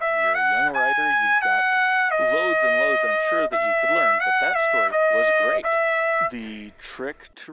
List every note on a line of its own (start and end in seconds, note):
0.00 0.34 E5
0.34 0.69 F#5
0.73 1.41 G#5
1.41 2.10 F#5
2.10 3.50 D#5
3.51 4.20 E5
4.20 4.54 F#5
4.54 4.89 E5
4.91 5.61 D#5
5.63 6.33 E5